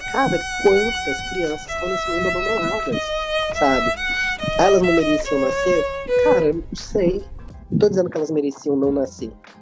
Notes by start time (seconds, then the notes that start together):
0.00 F#5
1.68 E5
2.91 D#5
3.54 E5
3.96 F#5
4.38 D#5
4.83 E5
5.00 D#5
5.24 C#5
6.07 B4